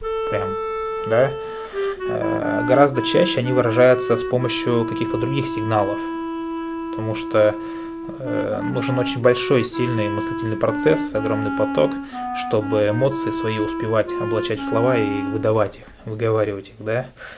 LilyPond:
\new Staff \with { instrumentName = "clarinet" } { \time 4/4 \tempo 4 = 124 a'2.~ a'8 g'8 | fis'8 e'8 d'4 e'4 d'8 e'8 | fis'4 e'2.~ | e'1~ |
e'4 d'8 b16 d'16 cis'4 fis'4 | e'2 d'4 cis'4~ | cis'4 b4 cis'8 dis'8 e'4~ | e'4 f'4 cis'2 | }